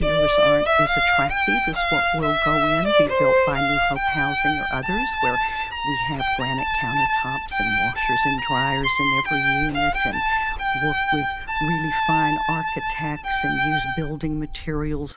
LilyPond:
\new Staff \with { instrumentName = "violin" } { \time 4/4 \tempo 4 = 136 d''4. e''8 f''4 g''4 | f''4 e''4. d''8 c''4 | f''4 g''2 a''4~ | a''4 ais''4 g''8 ais''8 a''4~ |
a''4 g''4 a''4 ais''4 | c'''4 g''4 f''8 g''8 a''4 | g''2 a''2~ | a''2 g''2 | }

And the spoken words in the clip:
yours aren't as attractive as what will go in, be built by New Hope Housing or others, where we have granite countertops and washers and dryers in every unit and work with really fine architects and use building materials